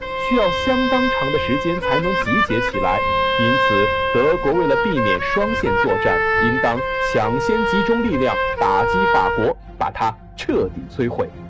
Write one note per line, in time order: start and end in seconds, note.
0.00 1.81 C5
1.81 2.02 B4
2.02 2.24 C5
2.25 2.47 D5
2.48 2.71 B4
2.73 4.53 C5
4.53 4.95 A#4
4.95 5.18 C5
5.18 5.40 C#5
5.40 5.62 C5
5.64 5.86 A#4
5.87 6.75 A4
6.75 7.20 C5
7.22 8.12 A#4
8.12 8.56 C5
8.56 9.47 A#4